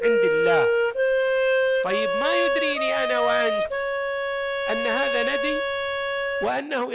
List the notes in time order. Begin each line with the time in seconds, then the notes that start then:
0.00 A#4
0.94 C5
1.84 C#5
2.75 D#5
3.70 C#5